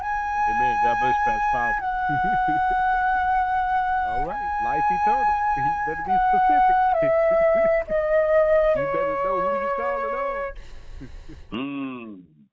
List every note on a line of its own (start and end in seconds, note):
0.00 1.79 G#5
1.80 4.26 F#5
4.27 6.06 G#5
6.06 6.94 F#5
6.94 7.83 E5
7.87 8.76 D#5
8.76 10.55 C#5